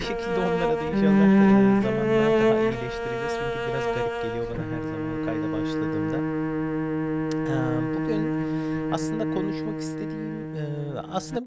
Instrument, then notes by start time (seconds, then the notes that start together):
cello
0.02 A#3
0.92 G3
1.82 A3
2.72 A#3
4.57 D#3